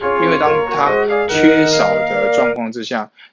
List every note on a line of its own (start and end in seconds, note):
0.00 0.20 C#4
0.00 0.66 F4
0.00 0.40 G#4
0.00 0.85 C#5
0.20 0.42 C4
0.43 0.87 A#3
0.43 0.85 A#4
0.67 1.10 F#4
0.85 1.30 G#3
0.85 1.06 C5
0.85 1.06 D#5
1.08 1.28 G#4
1.08 1.30 D5
1.08 1.28 F5
1.28 1.74 D#3
1.28 2.56 A#4
1.28 2.13 D#5
1.28 1.71 F#5
1.71 2.56 A#3
1.71 2.56 F5
2.13 2.56 D5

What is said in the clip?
因为当它缺少的状况之下，